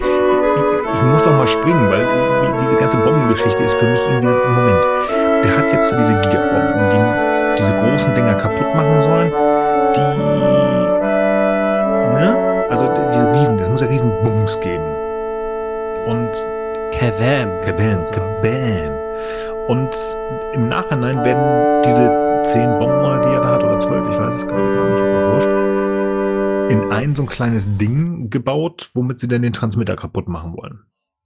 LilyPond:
<<
  \new Staff \with { instrumentName = "flute" } { \time 4/4 \tempo 4 = 71 b'4 cis''4 b'4 cis''4~ | cis''4 d''4 e''4 fis''4~ | fis''4 e''2 fis''4 | d''4 e''2 fis''4 |
e''1~ | e''1~ | e''4 fis''2 d''4~ | d''4 b'2. | }
  \new Staff \with { instrumentName = "clarinet" } { \time 4/4 fis'8 gis'8 a'4 b'4 a'4 | cis''4 b'4 a'2 | b'2 a'2~ | a'4 b'4 a'2~ |
a'1~ | a'1~ | a'1~ | a'4 g'2. | }
  \new Staff \with { instrumentName = "horn" } { \time 4/4 d'4 e'2. | fis'2 e'4 d'4~ | d'2 cis'4 d'8 cis'8 | d'2 cis'4 d'4 |
cis'1~ | cis'1~ | cis'4 d'2.~ | d'1 | }
  \new Staff \with { instrumentName = "bassoon" } { \time 4/4 b4 a4 gis4 a4 | ais4 b4 cis'4 d'8 cis'8 | b8 a8 g4 a4 d4 | fis4 g4. fis8 e8 d8 |
a1~ | a1~ | a4 d2 fis4~ | fis4 g2. | }
>>